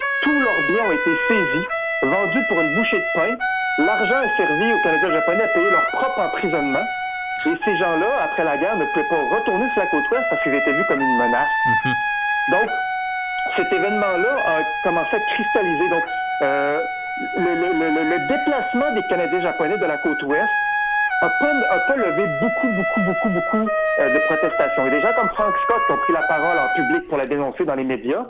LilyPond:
\new Staff \with { instrumentName = "trumpet" } { \time 4/4 \tempo 4 = 71 cis''4 b'4 e''2 | fis''4 gis''4 e''4 fis''4~ | fis''4 gis''2. | e''4 a''4 gis''4 fis''4~ |
fis''4 gis''2 fis''4~ | fis''1 | gis''4 fis''4 e''2 | dis''4 e''4 cis''4 fis''4 | }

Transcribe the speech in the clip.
Tous leurs biens ont été saisis, vendus pour une bouchée de pain. L'argent a servi aux Canadiens japonais à payer leur propre emprisonnement. Et ces gens-là, après la guerre, ne pouvaient pas retourner sur la côte ouest parce qu'ils étaient vus comme une menace. Mhm. Donc, cet événement-là a commencé à cristalliser. Donc, euh, le, le- le- le déplacement des Canadiens japonais de la côte ouest a pas, a pas levé beaucoup, beaucoup, beaucoup, beaucoup euh, de protestations. Il y a des gens comme Frank Scott qui ont pris la parole en public pour la dénoncer dans les médias.